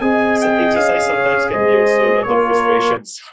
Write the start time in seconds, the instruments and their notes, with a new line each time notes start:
0.00 tuba C4, trombone G#4, horn D#5, trumpet G#5
0.41 trumpet G5
0.75 tuba C#4, trumpet F5
1.10 horn C#5
1.50 tuba G#3, horn C5, trumpet D#5
2.22 tuba A#3, trombone F4, horn A#4, trumpet C#5